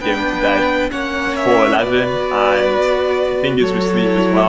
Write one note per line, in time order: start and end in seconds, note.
0.00 0.90 B3
0.00 0.90 D4
0.00 0.90 B4
0.00 0.90 G5
0.90 1.80 A#3
0.90 1.80 C#4
0.90 1.79 C#5
0.90 1.35 F#5
1.36 1.78 E5
1.78 3.59 B3
1.78 4.02 F#4
1.78 3.58 B4
1.78 3.57 D5
3.59 4.48 F#3
3.59 4.48 A4
3.59 4.48 C#5
4.02 4.46 E4